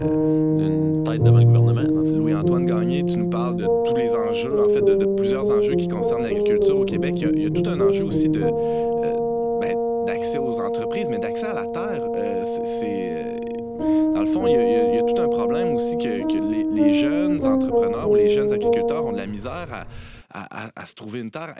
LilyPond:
\new Staff \with { instrumentName = "tuba" } { \time 4/4 \tempo 4 = 100 dis2 ais,4 dis4 | f2 ais4. gis8 | g4 gis8 f8 ais8 gis8 g8 f8 | dis8 f8 g8 dis8 ais2~ |
ais1~ | ais2. dis'4 | ais2. dis'4 | d'4 c'8 ais8 gis4 ais4 | }